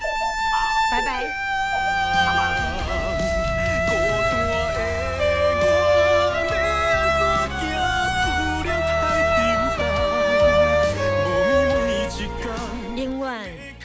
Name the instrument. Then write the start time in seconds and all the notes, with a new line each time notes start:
violin
0.00 A5
1.13 G5
2.88 E5
5.19 D5
6.34 E5
7.49 F#5
8.66 E5
9.77 D5
10.96 C#5